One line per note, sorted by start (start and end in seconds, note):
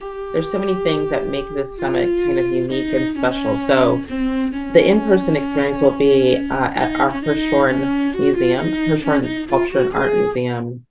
0.01 1.78 G4
1.78 2.68 F4
2.70 3.15 D#4
3.15 4.05 C#4
4.09 4.52 C4
4.52 6.76 C#4
6.76 7.09 D#4
7.11 7.22 C#4
7.22 7.67 D#4
7.68 8.13 C#4
8.13 8.34 F#4
8.34 8.57 F4
8.57 9.02 D#4
9.03 9.23 C#4
9.23 9.46 D#4
9.49 9.70 F4
9.70 9.91 F#4
9.91 10.36 G#4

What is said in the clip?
there's so many things that make this summit kind of unique and special. So the in-person experience will be uh, at our Hirshhorn Museum, Hirshhorn Sculpture and Art Museum,